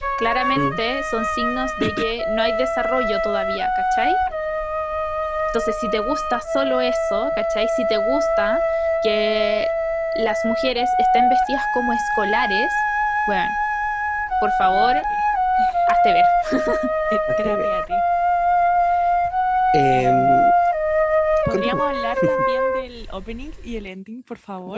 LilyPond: \new Staff \with { instrumentName = "flute" } { \time 4/4 \tempo 4 = 84 cis''4 dis''2 e''4~ | e''4 fis''4 dis''2~ | dis''4 e''2.~ | e''2. fis''4 |
gis''1 | fis''4 gis''8 fis''8 f''4 dis''4~ | dis''4 f''2 fis''4 | f''4 dis''4 cis''4 c''4 | }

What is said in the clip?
Claramente son signos de que no hay desarrollo todavía, ¿cachai? Entonces, si te gusta solo eso, ¿cachai? Si te gusta que las mujeres estén vestidas como escolares, bueno, por favor, hazte ver. Te- Hazte Terapéate. Em, Podríamos hablar también del opening y el ending, por favor.